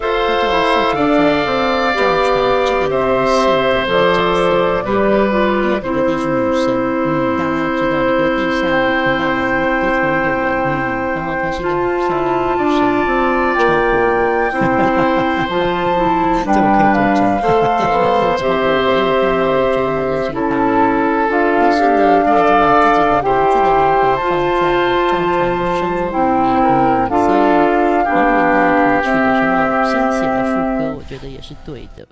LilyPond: <<
  \new Staff \with { instrumentName = "flute" } { \time 4/4 \tempo 4 = 62 f''2. e''4 | d''2 c''2~ | c''4 g''2. | a''2 g''2 |
a''4 g''8 f''4. e''4~ | e''4 a''4 f''2 | g''4 a''2 g''4 | f''2 e''2 | }
  \new Staff \with { instrumentName = "oboe" } { \time 4/4 c''4 d''2 c''4~ | c''4 b'4 c''2~ | c''1~ | c''4 d''2 c''4~ |
c''4 b'4 c''2~ | c''4 a'2 d''4 | c''2.~ c''8 ais'8 | a'4 g'2. | }
  \new Staff \with { instrumentName = "clarinet" } { \time 4/4 a'2 g'2 | a'4 g'8 f'8 e'2~ | e'1 | f'2. e'4 |
f'8 e'8 d'4 a'4 g'4~ | g'4 e'4 f'8 g'8 a'4 | g'4 f'2 e'4 | f'4 d'4 c'2 | }
  \new Staff \with { instrumentName = "bassoon" } { \time 4/4 f'8 e'8 d'8 c'8 b4 c'4 | f4 g4 c'2~ | c'1 | f'8 e'8 d'8 c'8 ais4 c'4 |
f4 g4 a8 b8 c'4~ | c'4 cis'4 d'2 | e'4 f'4 f4 c'4 | d'4 b4 c'2 | }
>>